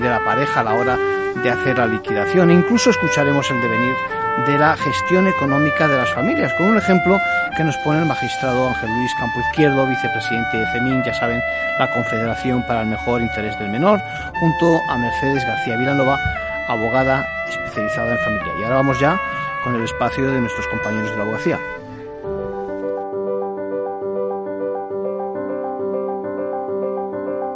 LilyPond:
\new Staff \with { instrumentName = "trumpet" } { \time 4/4 \tempo 4 = 88 a'4 g'4 fis'4 g'4 | b'4 c''4 a'4 c''4 | d''4 e''4 f''4 g''4~ | g''4 a''4 g''4 fis''4 |
e''2 fis''2~ | fis''4 a''4. g''8 fis''4 | e''2 dis''4 cis''4~ | cis''4 b'2. | }